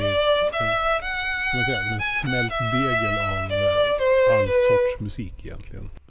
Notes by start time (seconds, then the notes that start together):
0.00 D5
0.52 E5
1.01 F#5
1.98 G#5
2.26 F#5
2.50 E5
3.49 D5
3.98 C5
4.46 B4